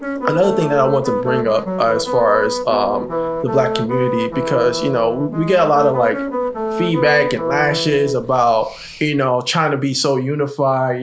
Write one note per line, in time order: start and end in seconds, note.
0.00 0.19 C#4
0.19 0.40 B3
0.41 1.02 A3
1.03 1.23 B3
1.23 1.44 A3
1.45 1.65 G#3
1.65 1.85 F#3
1.85 2.04 E3
2.04 2.65 B3
2.67 3.08 B2
3.08 3.45 E3
3.45 3.86 A3
3.88 4.29 B3
4.30 5.30 E3
5.30 5.71 G#3
5.73 5.92 A3
5.92 6.12 B3
6.12 6.30 C#4
6.30 6.50 B3
6.54 6.92 A3
6.92 7.33 B3
7.36 8.17 E3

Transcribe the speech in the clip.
another thing that I want to bring up uh, as far as um the black community because you know we get a lot of like feedback and lashes about you know trying to be so unified.